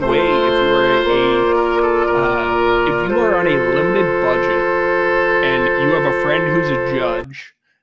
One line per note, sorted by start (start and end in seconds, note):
0.00 1.03 A3
0.00 7.24 F4
0.00 1.03 C5
0.00 1.55 C5
1.03 2.07 A#3
1.03 3.08 D5
1.55 1.81 A#4
1.81 2.06 A4
2.06 3.11 A#2
2.06 3.09 A#4
3.08 7.24 F3
3.08 7.23 A4
3.08 7.22 C5